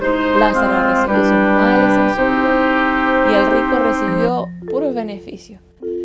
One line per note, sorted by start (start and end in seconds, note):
0.00 1.06 G#3
0.00 0.53 D#4
0.00 1.07 C5
0.00 0.53 C5
0.53 1.07 C4
0.53 1.07 F4
1.06 2.13 G3
1.06 2.15 D4
1.06 4.28 G4
1.06 2.14 B4
2.15 4.29 C4
2.15 4.29 D#4
2.15 4.29 C5